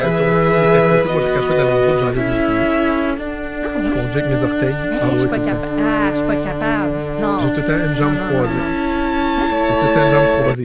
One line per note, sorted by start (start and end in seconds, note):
0.00 1.05 E3
0.00 1.06 G#4
0.00 2.09 B4
0.00 1.05 E5
1.05 2.11 B3
1.05 2.15 F#4
1.05 2.12 D#5
2.09 3.17 C#4
2.09 9.46 A4
2.09 3.17 E5
2.16 3.17 E4
3.17 5.28 D4
3.17 8.43 D4
3.17 8.44 F#5
5.29 7.38 D3
7.38 8.43 D4
8.44 9.49 C#4
8.44 10.55 E4
8.44 10.54 A5
9.49 10.54 A3
9.49 10.54 C#5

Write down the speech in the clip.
ton pied est à côté. Moi, quand je fais de la longue route, j'enlève mes souliers. Ah, Je conduis avec mes orteils. Hey, Ah je suis pas. Ah, je suis pas capable. Non. J'ai tout le temps une jambe Non, non, croisée. non. J'ai tout le temps une jambe croisée.